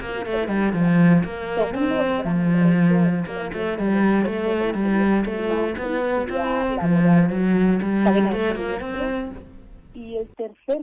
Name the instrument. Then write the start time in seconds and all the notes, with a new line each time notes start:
cello
0.00 A#3
0.25 A3
0.47 G3
0.73 F3
1.24 A#3
1.74 C4
2.24 F3
3.26 A#3
3.53 A3
3.78 G3
4.25 A3
4.74 G3
5.25 A3
5.77 B3
6.29 C4
6.81 F3
7.29 F#3
7.82 G3
8.32 A3
8.55 A#3
8.80 C4